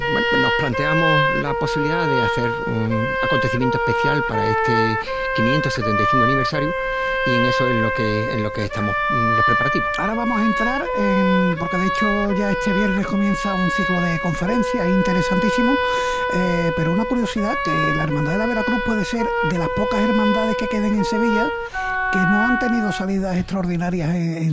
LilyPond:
\new Staff \with { instrumentName = "oboe" } { \time 4/4 \tempo 4 = 83 ais'4 c''4 ais'2 | c''4 ais'4 a'4 c''4 | d''4 c''2. | d''2 cis''4 b'4 |
cis''4 b'4 cis''2 | b'1 | cis''4 b'4. ais'8 b'4~ | b'4 ais'4 fis'2 | }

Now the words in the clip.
bueno, pues nos planteamos la posibilidad de hacer un acontecimiento especial para este 575 aniversario y en eso es lo que en lo que estamos mm, los preparativos. Ahora vamos a entrar en porque de hecho ya este viernes comienza un ciclo de conferencias interesantísimo, eh, pero una curiosidad que la Hermandad de la Veracruz puede ser de las pocas hermandades que queden en Sevilla que no han tenido salidas extraordinarias en,